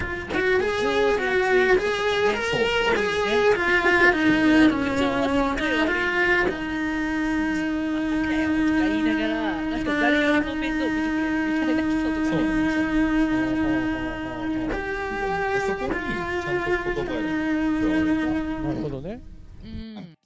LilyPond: \new Staff \with { instrumentName = "cello" } { \time 4/4 \tempo 4 = 102 f'8 fis'8 gis'4 fis'4 gis'4 | ais'4 gis'4 f'4 dis'4 | cis'4. dis'8 f'4 dis'4~ | dis'1~ |
dis'8. d'4 dis'2~ dis'16~ | dis'1~ | dis'4 g'2 f'4~ | f'4 dis'2. | }